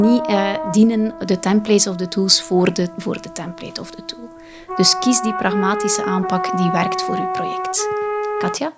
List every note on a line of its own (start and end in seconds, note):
0.00 0.78 D#4
0.78 4.68 E4
4.68 5.46 F#4
5.46 6.22 G#4
6.22 7.77 F#4
7.77 8.55 G#4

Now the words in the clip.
niet uh, dienen de templates of de tools voor de, voor de template of de tool. Dus kies die pragmatische aanpak die werkt voor uw project. Katja?